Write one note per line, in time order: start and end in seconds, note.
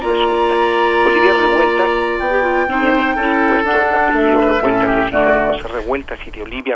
0.00 2.19 A#3
0.00 2.30 F4
0.00 2.66 D5
0.00 2.18 A#5
2.18 2.67 B3
2.18 3.63 G5
2.30 2.42 G4
2.42 2.66 F4
2.67 3.15 C4
2.67 3.16 D#4
2.67 3.15 C5
3.15 3.63 C#4
3.15 3.63 E4
3.15 4.36 A4
3.63 4.11 D4
3.63 4.60 D4
3.63 4.13 F#5
4.12 4.60 A3
4.12 5.11 E5
4.38 4.62 B4
4.61 5.09 A2
4.61 5.09 C#4
4.61 4.86 A4
4.86 5.10 G4
5.09 5.59 D3
5.09 5.57 A3
5.09 5.60 F#4
5.09 5.59 D5